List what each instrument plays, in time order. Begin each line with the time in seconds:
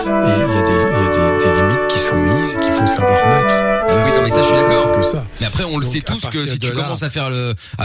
0.00 bassoon G3, clarinet E4, oboe B4, flute E5
0.38 flute D5
0.46 bassoon A3, oboe A4, flute C#5
0.90 bassoon D3, clarinet F#4, flute D5
2.09 bassoon D4
2.51 bassoon C#4, clarinet E4, flute E5
2.76 flute G5
2.97 bassoon B3, clarinet B4, oboe D5, flute F#5
3.19 bassoon A3
3.40 bassoon G3, flute E5
3.79 bassoon A3, clarinet A4
3.86 oboe C#5
4.07 clarinet G4
4.28 bassoon D3, clarinet F4, oboe A4, flute D5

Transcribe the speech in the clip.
et il y a des il y a des, des limites qui sont mises et qu'il faut savoir mettre. Voilà, oui, non, mais ça, je suis d'accord. Que ça. Mais après, on le sait tous que si tu là- commences à faire le, à,